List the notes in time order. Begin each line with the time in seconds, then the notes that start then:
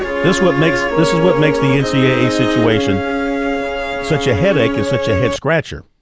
0.00 C#3 F4 G#4 C#5
0.89 A#3 C#4
1.79 C4 D#4 D#5
2.69 C#4 F5
3.59 C#3
4.49 C#5